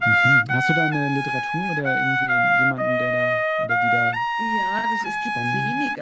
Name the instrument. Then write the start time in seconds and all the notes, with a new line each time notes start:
trumpet
0.00 F5
0.48 F#5
0.91 G#5
1.84 F#5
2.28 F5
2.77 D#5
3.68 F5
4.12 A#5
5.04 G#5